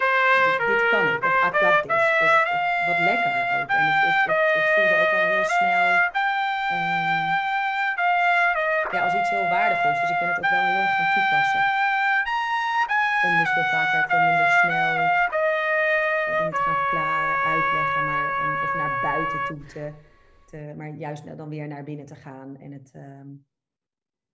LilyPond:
\new Staff \with { instrumentName = "trumpet" } { \time 4/4 \tempo 4 = 98 c''4 ais'4 c''8 d''8 e''4 | f''2 g''4 dis''4~ | dis''4 f''4 g''2~ | g''4 f''4 dis''8 f''4.~ |
f''4 g''2. | ais''4 gis''4 fis''4 f''4 | fis''8 f''8 dis''2 cis''4~ | cis''1 | }